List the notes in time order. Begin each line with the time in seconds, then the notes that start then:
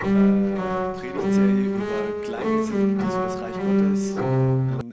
0.02 G3
0.57 F#3
1.21 G3
1.78 G#3
2.43 A3
2.70 G3
3.02 F#3
3.58 G3
4.20 C3